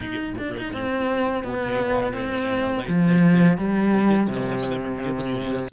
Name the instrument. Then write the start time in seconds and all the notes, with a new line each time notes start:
cello
0.00 D#4
0.37 D4
0.57 D#4
0.73 C4
1.43 B3
2.13 C4
2.88 F3
3.57 G3
4.27 C3